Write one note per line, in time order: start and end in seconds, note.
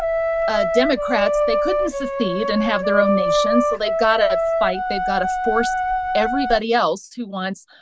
0.00 0.94 E5
0.95 1.89 D5
1.90 2.83 C#5
2.83 3.76 D5
3.81 4.71 E5
4.71 6.59 F#5